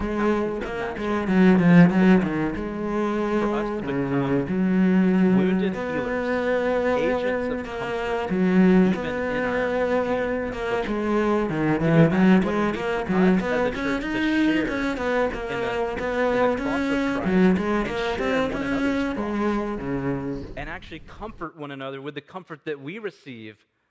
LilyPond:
\new Staff \with { instrumentName = "cello" } { \time 4/4 \tempo 4 = 94 gis4 ais8 gis8 fis8 f8 fis8 dis8 | gis2 cis4 fis4~ | fis4 b2. | ais4 fis4 b2~ |
b8 ais8 gis4 dis8 e8 fis8 gis8 | ais8 fis8 b8 cis'8 dis'4 cis'8 b8 | ais4 b4 cis'4 fis8 gis8 | ais8 c'8 cis'4 gis4 cis4 | }